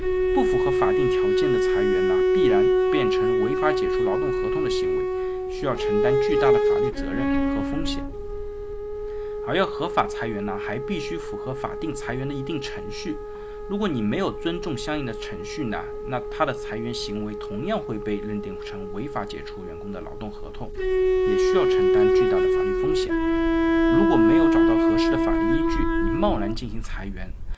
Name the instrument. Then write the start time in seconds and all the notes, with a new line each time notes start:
viola
0.00 F#4
5.75 G#4
6.94 C#4
8.09 G#4
20.77 F#4
23.07 E4